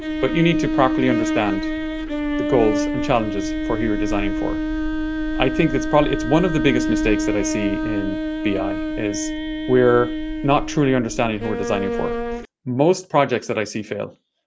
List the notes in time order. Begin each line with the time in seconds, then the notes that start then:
0.00 D#4
2.08 D4
3.13 D#4
11.40 A#3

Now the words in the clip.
but you need to properly understand the goals and challenges for who you're designing for i think it's probably it's one of the biggest mistakes that i see in bi is we're not truly understanding who we're designing for most projects that i see fail